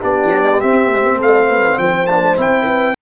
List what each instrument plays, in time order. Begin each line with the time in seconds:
0.00 tuba B3, trombone D4, horn G4, trumpet D5
0.60 trombone C4, tuba C4, trumpet E5
1.17 tuba A3, horn A4, trumpet F5
1.49 horn B4
1.78 tuba F3, horn C5, trumpet G5
2.06 trombone D4, trumpet A5
2.37 tuba C4, trombone E4, trumpet G5
2.66 horn B4